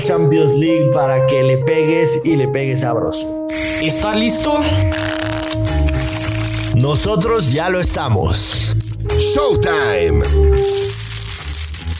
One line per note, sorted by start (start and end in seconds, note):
0.00 0.65 G#4
0.66 1.61 C5
1.61 2.26 A#4
2.26 2.58 G#4
2.58 9.03 D#4
9.04 10.31 G#4
10.31 10.96 G4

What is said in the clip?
Champions League para que le pegues y le pegues sabroso. ¿Está listo? Nosotros ya lo estamos. Showtime.